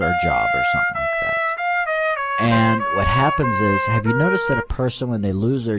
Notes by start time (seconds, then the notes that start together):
0.00 F5
0.94 E5
1.57 F5
1.86 D#5
2.16 C#5
2.50 C5
2.78 C#5
3.42 C5
4.05 A#4